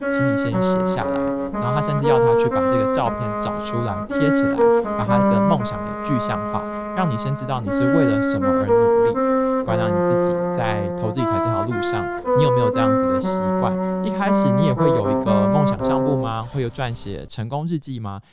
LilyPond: \new Staff \with { instrumentName = "bassoon" } { \time 4/4 \tempo 4 = 118 cis'4 fis4 cis4 gis4 | ais4 c'4 gis2 | cis'4 ais8 gis8 g4 gis4~ | gis2. cis'4~ |
cis'8 c'8 ais4 c'4 f4~ | f2 e'4 f'4 | b4 c'4 fis2 | g4 e8 c8 g4 c4 | }